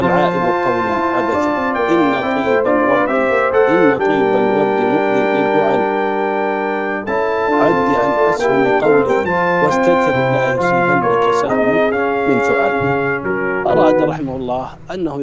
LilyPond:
<<
  \new Staff \with { instrumentName = "trumpet" } { \time 4/4 \tempo 4 = 136 a''1 | g''2 d''4 e''4 | fis''4 g''2.~ | g''1 |
a''2. g''4 | f''8 g''8 a''4 g''2 | f''4 cis''4 dis''4 f''4~ | f''2 ais'4 b'4 | }
  \new Staff \with { instrumentName = "horn" } { \time 4/4 c''2. d''4~ | d''4. c''4 b'8 c''4~ | c''4 ais'2.~ | ais'1 |
a'2 d''4 g'4 | a'8 ais'8 c''2.~ | c''4 ais'4 gis'2~ | gis'2 fis'2 | }
  \new Staff \with { instrumentName = "trombone" } { \time 4/4 f'1~ | f'4 e'4 f'4 g'4 | a'4 d'2.~ | d'1 |
e'4 f'2 e'8 d'8 | c'4 f'2 e'4 | f'2 dis'4 cis'4~ | cis'2. b4 | }
  \new Staff \with { instrumentName = "tuba" } { \time 4/4 f4 f'4 e'4 d'8 c'8 | ais4 c'8 a8 d'4 c'8 ais8 | a4 g2.~ | g1 |
cis'4 d'8 c'8 ais8 a8 ais4 | a8 g8 f4 c'4 c4 | f4 ais4 c'4 cis'4~ | cis'4 cis4 fis4 dis4 | }
>>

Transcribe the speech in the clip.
العائب قولي عبثا. إن طيب الورد إن طيب الورد مؤذن للجعل. عد عن أسهم قولي واستتر لا يصيبنك سهم من ثعل أراد رحمه الله أنه